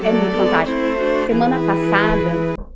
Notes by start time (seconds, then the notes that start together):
0.00 F#3 A3 A4 D5
0.33 G#3 B3
0.63 A3 C4 E4 C5
0.97 D4 F#4
1.28 E3 E4 G#4 B4